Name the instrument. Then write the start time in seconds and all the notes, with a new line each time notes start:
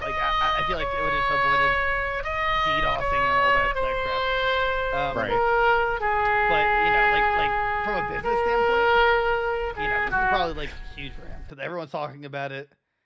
oboe
0.00 D#5
0.78 C#5
2.23 D#5
2.99 C#5
3.74 C5
5.28 A#4
6.00 G#4
8.23 A#4
9.75 G#4
10.10 F#4